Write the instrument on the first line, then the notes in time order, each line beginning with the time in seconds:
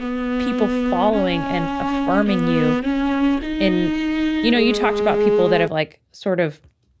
viola
0.00 B3
1.12 C#4
2.26 B3
2.83 C#4
3.42 D#4
4.54 G#3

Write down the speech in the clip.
people following and affirming you in you know, you talked about people that have like sort of